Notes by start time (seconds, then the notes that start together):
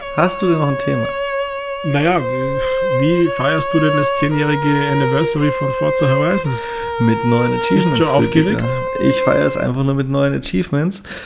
0.00 C#5
2.18 C5
3.23 C#5
4.30 A#4
5.39 C5
6.44 A#4
8.61 C5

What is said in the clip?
Hast du denn noch ein Thema? Naja, wie, wie feierst du denn das zehnjährige Anniversary von Forza Horizon? Mit neuen Achievements. Bist du aufgeregt? Ich feiere es einfach nur mit neuen Achievements.